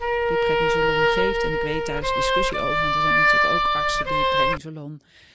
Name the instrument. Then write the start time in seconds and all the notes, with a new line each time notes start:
oboe
0.00 A#4
2.02 C5
2.53 D5
4.05 C5